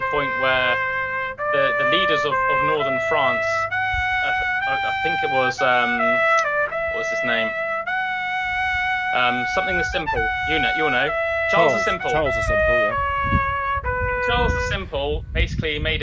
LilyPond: \new Staff \with { instrumentName = "trumpet" } { \time 4/4 \tempo 4 = 130 c''2. d''4~ | d''4 c''4 e''2 | fis''2 g''2 | fis''4 e''4 d''8 e''4.~ |
e''4 fis''2.~ | fis''4. g''16 a''16 fis''2 | e''2 fis''8 e''8 dis''4 | cis''2 b'2 | }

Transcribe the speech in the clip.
point where the the leaders of, of northern France I, I think it was um, what was his name? Um, something the Simple. You know, you'll know. Charles, the Simple. Charles the Simple, yeah. Charles the Simple basically made